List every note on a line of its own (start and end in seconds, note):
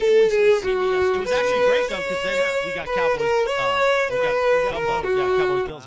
0.00 0.30 A4
0.30 0.62 G#4
0.63 1.25 F#4
1.25 1.88 B4
1.88 2.83 C#5
2.86 3.18 B4
3.18 3.46 A#4
3.46 4.09 C#5
4.09 4.72 B4
4.74 5.03 A#4
5.03 5.66 F#4